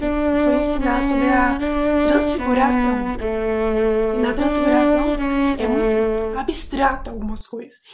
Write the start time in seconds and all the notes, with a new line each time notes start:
0.00 D4
0.80 C#4
1.59 D4
2.38 B3
3.20 A3
4.38 D4
5.18 C#4
5.58 A3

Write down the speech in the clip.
fui ensinar sobre a transfiguração. E na transfiguração é muito abstrato algumas coisas.